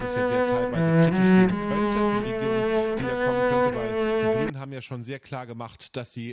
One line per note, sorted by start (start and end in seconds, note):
0.00 0.73 B3
0.74 1.11 E3
1.11 1.49 F#3
1.50 2.22 G#3
2.22 2.97 A3
3.02 3.73 B3
3.73 4.48 A3